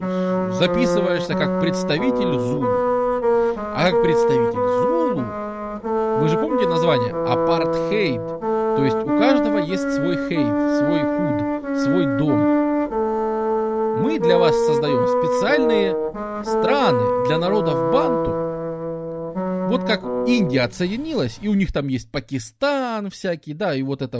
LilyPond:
\new Staff \with { instrumentName = "bassoon" } { \time 4/4 \tempo 4 = 93 fis4 f4 fis4 b,4 | b4 ais8 gis8 ais4 b4 | gis4 a4 b4 e4~ | e4 a4 d'4 cis'4 |
d'2 cis'4 d'4 | a2 ais4 b4 | dis4 gis8 a8 b4 e4~ | e2 fis4 b,4 | }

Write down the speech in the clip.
записываешься как представитель Зулу. А как представитель Зулу, вы же помните название? Апартхейд. То есть у каждого есть свой хейт, свой худ, свой дом. Мы для вас создаем специальные страны для народов Банту. Вот как Индия отсоединилась, и у них там есть Пакистан всякий, да, и вот это